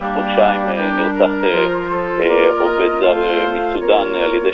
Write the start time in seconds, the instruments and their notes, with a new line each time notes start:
0.00 bassoon G3, clarinet A#3, oboe D4, flute G4
0.75 clarinet D4, oboe G4, flute A#4
1.15 oboe A#4
1.50 bassoon F3, clarinet F4, flute C5
1.90 oboe A4
2.25 bassoon A#3, oboe A#4, flute D5
2.63 flute D#5
3.01 bassoon A3, oboe C5, flute F5
3.79 bassoon A#3, oboe A#4, flute C#5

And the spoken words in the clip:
חודשיים נרצח עובד זר מסודאן על ידי